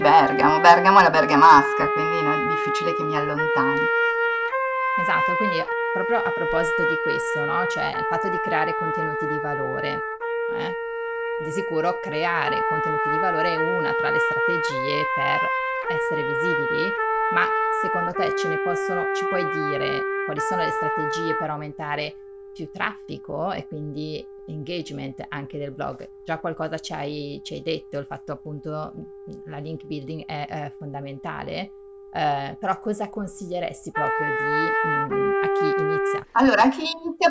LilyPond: \new Staff \with { instrumentName = "trumpet" } { \time 4/4 \tempo 4 = 53 g'4 gis'2 ais'4 | c''4 ais'2 a'4~ | a'4 ais'2 a'4 | ais'4 c''4 ais'4 a'4 |
g'2 a'4 g'4~ | g'1~ | g'1~ | g'2 a'4 g'4 | }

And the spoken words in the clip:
Bergamo. Bergamo è la bergamasca, quindi è difficile che mi allontani. Esatto, quindi proprio a proposito di questo, no? Cioè il fatto di creare contenuti di valore. Eh? Di sicuro creare contenuti di valore è una tra le strategie per essere visibili, ma secondo te ce ne possono, ci puoi dire quali sono le strategie per aumentare più traffico e quindi engagement anche del blog. Già qualcosa ci hai, ci hai detto, il fatto appunto la link building è, è fondamentale, eh, però cosa consiglieresti proprio di, mh, a chi inizia? Allora, a chi inizia,